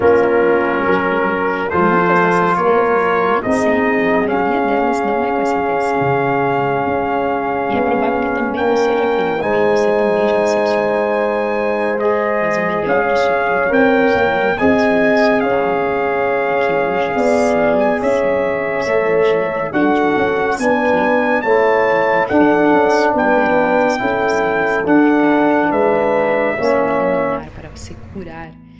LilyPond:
<<
  \new Staff \with { instrumentName = "trumpet" } { \time 4/4 \tempo 4 = 70 ais'2 c''4 cis''4 | dis''4 f''2.~ | f''2 g''4 gis''4~ | gis''2 dis''4 f''4 |
g''4 gis''4 f''2~ | f''8. gis''16 e''2 fis''4 | gis''4 a''4 fis''4 g''4~ | g''4 fis''4 e''2 | }
  \new Staff \with { instrumentName = "horn" } { \time 4/4 f'4 ais'4 a'4 ais'4 | gis'1~ | gis'2 ais'4 c''4~ | c''2. cis''4~ |
cis''4 dis''4 cis''2 | d''4 cis''2 a'4 | b'4 cis''4 a'4 b'4 | a'2 b'4 cis''4 | }
  \new Staff \with { instrumentName = "trombone" } { \time 4/4 cis'2 f'2 | dis'4 cis'2.~ | cis'2. dis'4~ | dis'2 gis'2 |
ais'4 gis'2.~ | gis'2 a'4 fis'4 | d'4 e'4 d'2 | e'4 d'2 cis'4 | }
  \new Staff \with { instrumentName = "tuba" } { \time 4/4 ais4 fis4 f4 ais4 | c'4 cis'2 cis4 | cis'4 b4 ais4 gis4~ | gis2. cis'4 |
c'8 ais8 c'4 cis'2 | b4 cis'4 a4 d'8 cis'8 | b4 a4 d'8 cis'8 b4 | cis'4 d'4 gis4 ais4 | }
>>